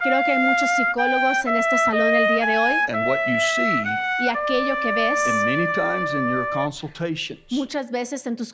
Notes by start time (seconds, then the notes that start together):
0.00 F5
0.97 G5
1.45 E5
1.92 D#5
2.40 G#5
2.92 E5
3.84 F#5
4.33 D5